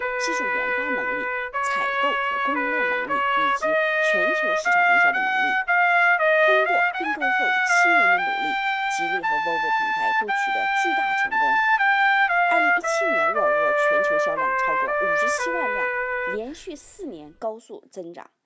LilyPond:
\new Staff \with { instrumentName = "trumpet" } { \time 4/4 \tempo 4 = 117 b'2. cis''4~ | cis''4 b'4 cis''4 dis''4~ | dis''4 f''4 fis''4 f''4 | dis''4 f''8 fis''16 gis''16 fis''4 f''4 |
g''2 a''2 | g''2 a''4 g''4 | f''4 e''4 d''2 | c''4 d''4 b'2 | }